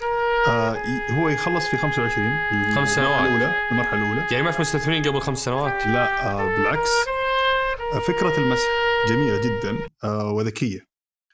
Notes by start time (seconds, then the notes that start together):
0.00 A#4
0.73 G#4
5.63 G4
6.38 A4
6.73 A#4
7.06 C5
7.78 A#4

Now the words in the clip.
آه، هو يخلص في 25 خمس المرحلة سنوات. الأولى المرحلة الأولى. يعني ما في مستثمرين قبل خمس سنوات؟ لا آه، بالعكس. فكرة المسح جميلة جدا آه، وذكية.